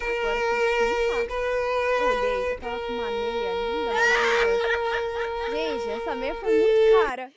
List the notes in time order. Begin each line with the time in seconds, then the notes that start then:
0.00 A#4
1.29 B4
2.62 A#4
6.43 A4